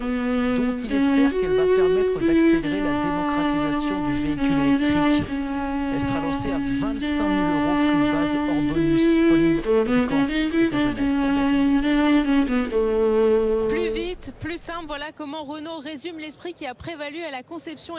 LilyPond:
\new Staff \with { instrumentName = "viola" } { \time 4/4 \tempo 4 = 137 b2 cis'4 fis'4~ | fis'4 e'4 d'2~ | d'2 cis'4 d'4 | cis'1 |
d'1 | e'2 a8 b8 cis'8 dis'8 | e'8 d'8 cis'2 d'4 | cis'8 b8 a2. | }